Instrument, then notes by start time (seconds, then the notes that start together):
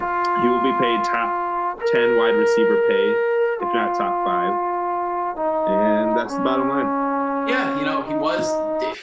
trombone
0.00 F4
1.80 A#4
3.59 F4
5.35 D#4
6.28 C#4
8.06 D#4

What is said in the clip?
He will be paid top 10 wide receiver pay, if not top five. And that's the bottom line. Yeah, you know, he was